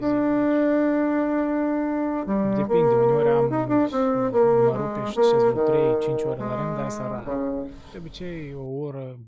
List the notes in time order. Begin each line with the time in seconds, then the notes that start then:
0.00 D4
2.26 G3
2.68 A#3
3.49 D#4
3.67 D4
3.91 C4
4.32 A#3
4.72 G#3
5.15 A#3
5.53 D#3
6.38 G#3
7.25 C#3